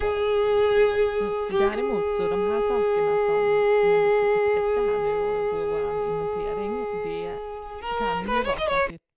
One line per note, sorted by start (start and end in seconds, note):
0.00 1.50 G#4
1.50 1.72 G4
1.74 7.81 G#4
7.81 8.24 A#4
8.27 8.45 B4
8.45 8.56 C#5
8.58 8.67 D#5
8.67 8.89 C#5